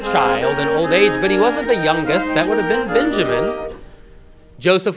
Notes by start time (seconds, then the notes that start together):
0.00 G#3 C4 G#4 F5
0.39 A#3 C#4 A#4 G5
0.81 C4 D#4 G#4 G#5
1.21 A#3 D4 A#4
1.65 D#4 G5
2.04 G#3 C5 F5
2.27 G5
2.39 G#5
2.47 A#3 A#4 G5
2.71 C4
2.86 A#2 D4 G#4 F5
3.08 G4 D#5
3.29 D#3 A#3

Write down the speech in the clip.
child in old age, but he wasn't the youngest. That would have been Benjamin. Joseph